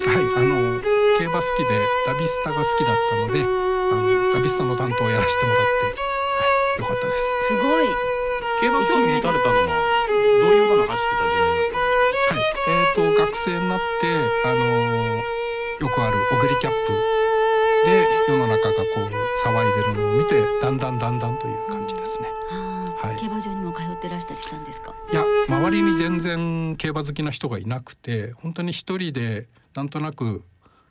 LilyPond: \new Staff \with { instrumentName = "violin" } { \time 4/4 \tempo 4 = 73 fis'4 gis'8 b'4. ais'4 | fis'2 b'4~ b'16 cis''8.~ | cis''16 b'2 ais'4 b'8 ais'16~ | ais'16 gis'4 ais'4 b'8 cis''16 dis''16 cis''8 gis'16~ |
gis'16 ais'2. b'8.~ | b'16 a'2. b'8.~ | b'16 gis'4 a'2~ a'8.~ | a'2~ a'8 gis'8 e'4 | }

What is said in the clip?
はい、あの競馬好きでダビスタが好きだったので、あのダビスタの担当をやらせてもらって、はい、よかったです。すごい。競馬興味持たれたのはどういう馬が走ってた時代だったんでしょうか？はい、えっ、と学生になって、あのよくあるオグリキャップで世の中がこう騒いでるのを見て、だんだんだんだんという感じですね。ああ、はい。競馬場にも通ってらしたりしたんですか？いや周りに全然競馬好きな人がいなくて本当に一人でなんとなく